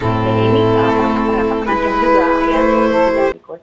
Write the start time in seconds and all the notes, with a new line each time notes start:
0.00 A2 C4 E4 A4
0.83 A3
1.64 G#3 E4 B4
2.50 A3 C5
2.91 A4
3.12 G4